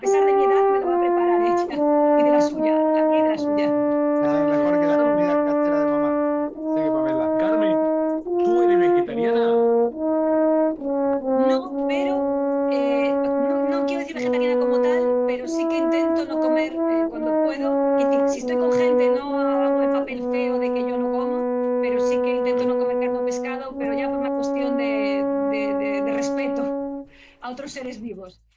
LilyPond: \new Staff \with { instrumentName = "horn" } { \time 4/4 \tempo 4 = 71 g'4 f'4 d'4 dis'4 | d'2.~ d'8. dis'16~ | dis'4.~ dis'16 f'4 ais4 dis'16~ | dis'8. cis'8 c'8 cis'2~ cis'16~ |
cis'8. b4. e'4 dis'8 e'16~ | e'16 dis'8 cis'4 b4 cis'4 b16~ | b1 | cis'1 | }